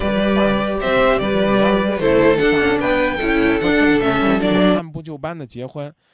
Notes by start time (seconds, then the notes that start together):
0.00 G3 G4 B4 D5
0.80 C4 C5 E5
1.18 G3 B4 D5
1.97 A3 E4 A4 C5
2.38 D4 F#5
2.58 C#4
2.79 B3 B4 G5
3.16 C#4 E4 A4
3.60 D4 F#5
4.00 A3 C#4 E5
4.20 G3
4.39 F#3 D4 D5